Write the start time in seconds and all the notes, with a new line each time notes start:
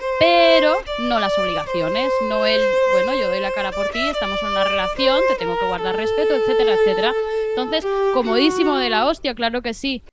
0.00 C5
0.86 D5
1.66 C5
3.71 D5
3.93 E5
4.13 D5
4.97 C5
5.38 A#4
5.78 A4
7.81 G4
8.25 F#4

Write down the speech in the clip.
pero no las obligaciones, no el, bueno, yo doy la cara por ti, estamos en una relación, te tengo que guardar respeto, etcétera, etcétera. Entonces, comodísimo de la hostia, claro que sí.